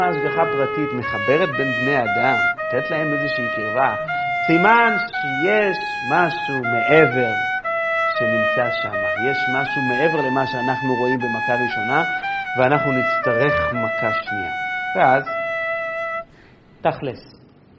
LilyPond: \new Staff \with { instrumentName = "trumpet" } { \time 4/4 \tempo 4 = 118 gis'2 cis''4 dis''4 | f''4 dis''2. | f''2 fis''4 gis''4~ | gis''4 f''4 fis''4 e''4 |
dis''4 e''8 dis''8 fis''4 gis''4 | a''2 gis''4 fis''4 | g''8 fis''8 e''4 d''4 e''4 | fis''2 e''2 | }